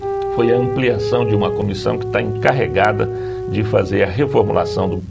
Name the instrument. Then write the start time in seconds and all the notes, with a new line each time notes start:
horn
0.00 G4
0.85 G#4
1.70 F#4
4.17 G#4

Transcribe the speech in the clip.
foi a ampliação de uma comissão que está encarregada de fazer a reformulação do,